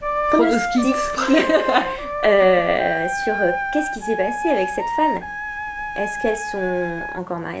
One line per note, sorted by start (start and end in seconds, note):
0.01 0.40 D5
0.40 0.77 F5
0.77 1.17 D5
1.20 1.97 C5
1.97 2.77 D5
2.78 3.98 G5
4.00 4.78 G#5
4.78 5.18 A#5
5.20 7.19 G#5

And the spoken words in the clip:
Pronostics. euh, sur euh, qu'est-ce qui s'est passé avec cette femme? Est-ce qu'elles sont encore mariées?